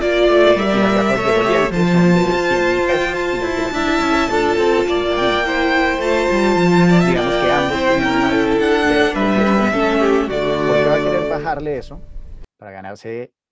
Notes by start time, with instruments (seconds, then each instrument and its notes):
0.00 cello A#3, viola F4, violin D5
0.28 cello A3
0.55 cello G3, viola A#4, violin E5
1.15 cello A3, viola A4, violin C#5
1.42 viola G4
1.70 cello F3, viola F4, violin C5 A5
2.31 cello F4
2.87 violin G5
3.14 violin A5
3.42 cello E4
3.71 cello D4, viola E4, violin E5
3.99 cello C#4
4.30 cello D4, viola F4, violin A4
4.57 cello C4
4.86 cello A#3, violin D5
5.16 violin G5
5.44 viola E4, violin C5
5.97 cello A3, viola F4, violin A5
6.31 cello G3
6.55 cello F3
6.89 violin D5
7.00 violin E5
7.15 cello A#3, violin D5 G5
7.48 cello B3
7.69 cello C4, viola E4, violin C5
7.98 cello C#4, violin A#4
8.30 violin A4
8.59 cello D4, violin F#5
8.85 viola D4
9.13 cello G3, violin B4 E5
9.43 viola C#4
9.59 viola B3
9.71 cello A3, viola C#4, violin A4
9.99 violin G4
10.27 cello D3, viola A3, violin F#4 D5